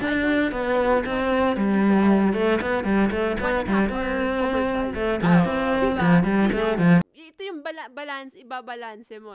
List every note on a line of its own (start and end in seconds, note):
0.00 0.51 D4
0.51 1.03 B3
1.05 1.56 C4
1.56 2.33 G3
2.33 2.59 A3
2.61 2.84 B3
2.84 3.10 G3
3.10 3.36 A3
3.40 3.66 B3
3.66 3.89 G3
3.89 4.93 C4
4.94 5.20 A3
5.22 5.44 F3
5.44 5.96 C4
6.00 6.23 F3
6.23 6.49 G3
6.52 6.78 A3
6.78 7.02 F3